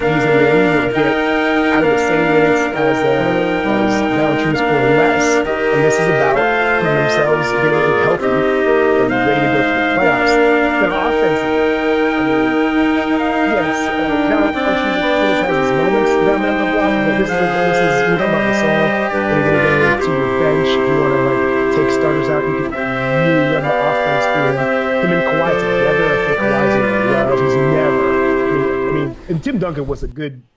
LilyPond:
<<
  \new Staff \with { instrumentName = "trumpet" } { \time 4/4 \tempo 4 = 66 f''4 g''4 f''4 g''4~ | g''4 f''4 dis''4 f''8 dis''8 | d''4 dis''4 f''2 | g''2~ g''8 f''8 g''4~ |
g''2. f''4 | dis''4 d''4 c''2~ | c''4 e''4 f''4 e''4 | d''2 c''2 | }
  \new Staff \with { instrumentName = "clarinet" } { \time 4/4 ais'1~ | ais'2. c''4 | ais'8 gis'8 g'4 c''4 ais'4~ | ais'1 |
d''4 g'4 c''2~ | c''4 b'4 g'2~ | g'4 c''4 d''4 c''4~ | c''4 b'4 g'2 | }
  \new Staff \with { instrumentName = "cello" } { \time 4/4 d'4 dis'4 d'4 dis'4~ | dis'4 d'4 g'4 f'4~ | f'4 dis'2 d'4 | dis'1 |
d'4 dis'2 gis'4 | g'4. f'8 e'2~ | e'4 g'2. | a'4 g'8 f'8 e'2 | }
  \new Staff \with { instrumentName = "bassoon" } { \time 4/4 ais4 dis'4 ais4 dis8 f8 | g8 gis8 ais4 dis4 a4 | ais4 c'8 ais8 gis4 ais4 | dis2 dis'4. d'8 |
c'8 b8 c'8 ais8 gis8 g8 f4 | g4 g,4 c2~ | c4 c'4 b4 c'4 | f4 g4 c2 | }
>>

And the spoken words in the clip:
ease him in. He'll get out of the same minutes as uh, as Valanciunas or less. And this is about putting themselves, getting him healthy and ready to go for the playoffs. Then offensively, I mean, yeah, it's uh, Valanciunas has his moments down there on the block, but this is a this is when you're talking about Gasol, when you're going to go to your bench, if you want to like take starters out, you can really run the offense through him. Him and Kawhi together, I think Kawhi is going to love. He's never, I mean, I mean, and Tim Duncan was a good